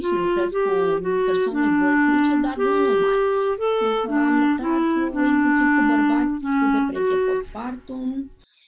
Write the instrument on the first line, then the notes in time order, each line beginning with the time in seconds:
clarinet
0.00 F4
0.51 G4
1.01 F#4
1.51 D4
2.56 G4
3.58 A4
4.07 D4
4.60 E4
5.12 D4
6.40 C#4
6.91 F#4